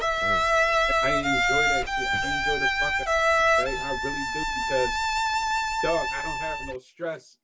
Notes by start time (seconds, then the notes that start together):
0.00 E5
1.22 F5
1.86 G5
3.06 E5
3.65 A5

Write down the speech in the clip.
Mm. I enjoy that shit. I enjoy the fuck out. Okay, I really do because, dog, I don't have no stress.